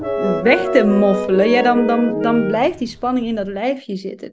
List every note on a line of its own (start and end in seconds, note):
0.00 0.22 C#4
0.00 0.41 G#4
0.00 1.08 C#5
0.00 0.43 E5
0.22 0.43 B3
0.41 0.87 A#3
0.41 1.05 F#4
0.41 0.64 F#5
0.64 0.85 E5
0.85 1.28 B3
0.85 1.28 D#5
1.06 1.28 G#4
1.06 1.30 B4
1.28 1.71 G3
1.28 2.57 D#4
1.28 1.93 A#4
1.28 1.70 C#5
1.71 2.11 G#3
1.71 2.13 B4
1.93 2.35 G#4
2.11 2.54 D#3
2.11 2.59 A#4
2.35 2.56 G4